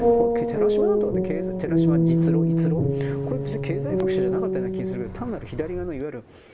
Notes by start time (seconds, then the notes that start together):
0.00 A#3
0.54 G#3
1.11 F#3
1.67 E3
2.78 C#3
3.89 F#3